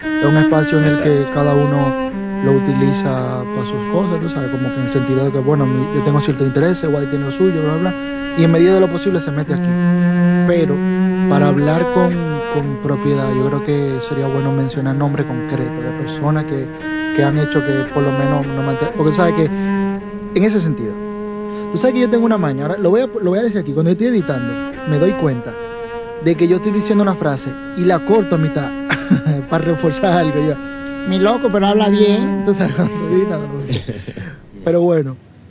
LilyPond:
\new Staff \with { instrumentName = "cello" } { \time 4/4 \tempo 4 = 57 dis'8 d'8 c'4 g4 gis4 | cis'4 gis4 cis'2~ | cis'4 f4 fis4 b8 ais8 | gis4 ais4 dis2 |
dis'8 d'8 c'8 ais8 gis8 g8 gis4~ | gis2. cis'8 c'8 | ais4 gis4 cis'2 | c'4 cis'4 g4 gis4 | }